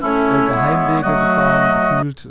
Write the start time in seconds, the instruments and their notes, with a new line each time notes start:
0.00 bassoon A3, clarinet C#4, oboe E4, flute C#5
0.52 bassoon G#3, clarinet B3
1.01 bassoon F#3, clarinet A3, oboe F#4, flute D#5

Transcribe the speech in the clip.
äh, Geheimwege gefahren, gefühlt.